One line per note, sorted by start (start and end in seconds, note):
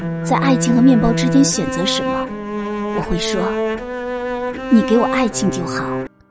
0.00 1.52 E3
1.53 2.27 C4
2.27 3.03 G#3
3.04 3.78 A3
3.78 4.54 B3
4.56 5.30 C4
5.30 6.06 C3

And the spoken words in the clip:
在爱情和面包之间选择什么？我会说：“你给我爱情就好，